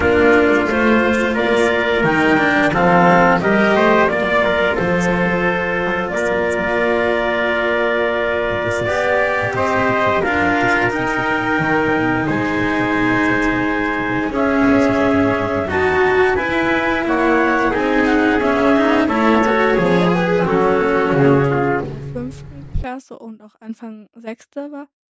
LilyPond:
<<
  \new Staff \with { instrumentName = "clarinet" } { \time 4/4 \tempo 4 = 88 ais'4 c''4 d''4 g''4 | f''4 dis''4 d''4 c''4~ | c''4 d''2.~ | d''2 dis''4 f''4 |
g''2 gis''2~ | gis''4 e''2 a''4 | gis''4 fis''4 gis''8 fis''8 e''4 | cis''4. b'8 a'4 gis'4 | }
  \new Staff \with { instrumentName = "trumpet" } { \time 4/4 f'2 ais'2 | a'4 ais'8 c''8 d''8 ais'8 a'4~ | a'4 ais'2.~ | ais'4 d''4 c''4 ais'4~ |
ais'2 c''2~ | c''4 gis'2 fis'4 | b'4 cis''4 gis'2 | a'4 gis'4 fis'4. f'8 | }
  \new Staff \with { instrumentName = "cello" } { \time 4/4 d'4 f'2 dis'8 d'8 | c'4 g'4 f'2~ | f'1~ | f'4 g'2 f'4 |
dis'1~ | dis'4 cis'2 fis'4 | e'2 dis'4 cis'8 dis'8 | e'8 fis'8 gis'4 cis'2 | }
  \new Staff \with { instrumentName = "double bass" } { \time 4/4 ais4 a4 ais4 dis4 | f4 g8 a8 ais4 f4~ | f4 ais2.~ | ais4 b4 c'4 d'4 |
dis'4 dis4 gis2~ | gis4 cis'2 dis'4 | e'4 ais4 c'4 cis'4 | a4 f4 fis4 cis4 | }
>>